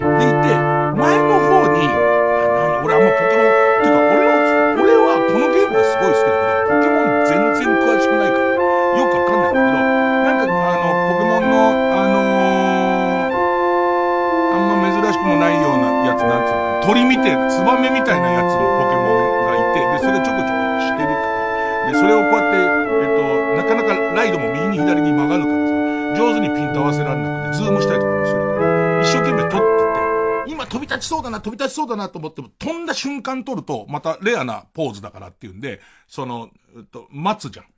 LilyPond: <<
  \new Staff \with { instrumentName = "trumpet" } { \time 4/4 \tempo 4 = 63 a'4 d''2 e''4 | f''4 g''2 f''4 | g''4 a''4 g''4 a''4 | g''2 a''2~ |
a''4 g''2 a''4~ | a''4 g''4 a''4 f''4 | e''2 fis''2~ | fis''4 d''4 e''8. d''16 c''4 | }
  \new Staff \with { instrumentName = "horn" } { \time 4/4 f'4 a'4 d''4 cis''4 | d''4 b'4 cis''4 d''4 | c''1~ | c''1 |
d''2 c''2~ | c''4. ais'8 a'2~ | a'1~ | a'4 b'2 a'4 | }
  \new Staff \with { instrumentName = "trombone" } { \time 4/4 d'4 f'2 a'4~ | a'4 g'4 a'2 | g'4 f'4 e'4 f'4 | e'2 f'2~ |
f'2 e'4 f'4~ | f'4 e'2 d'4 | cis'2 d'2~ | d'2 gis'4 e'4 | }
  \new Staff \with { instrumentName = "tuba" } { \time 4/4 d4 d'4 ais4 a4 | d'4 e'4 a4 d'4 | e'4 f'4 c'4 f4 | c'2 f'4 e'4 |
d'8 c'8 ais4 c'4 f8 g8 | a8 ais8 c'4 cis'4 d'4 | a2 d'2 | d4 g4 e4 a4 | }
>>